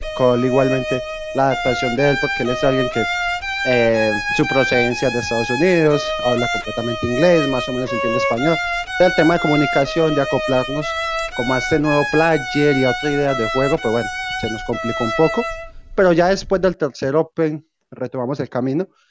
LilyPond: \new Staff \with { instrumentName = "violin" } { \time 4/4 \tempo 4 = 122 dis''2. f''4 | g''4 dis''4 f''4 g''4 | gis''4 g''4 gis''2 | dis''4 f''8 dis''2~ dis''8 |
cis''4 f''4 fis''4 f''4 | dis''2 e''4 fis''4 | gis''4 fis''2 e''4 | fis''2 e''2 | }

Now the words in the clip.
Cole igualmente la adaptación de él, porque él es alguien que eh, su procedencia es de Estados Unidos, habla completamente inglés, más o menos entiende español. El tema de comunicación, de acoplarnos como a este nuevo player y a otra idea de juego, pues bueno, se nos complicó un poco. Pero ya después del tercer Open retomamos el camino.